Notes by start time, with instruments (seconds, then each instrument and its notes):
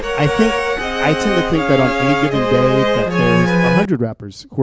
0.00 cello A#3, viola A#4, violin C#5 F#5
0.77 cello C4, viola G#4, violin D#5
1.53 cello C#4, violin C#5 F5
2.30 cello G#3, violin C5 D#5
3.05 cello F3, violin C#5
3.12 violin G#5
3.46 violin B4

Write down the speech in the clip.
I think I tend to think that on any given day that there's a hundred rappers who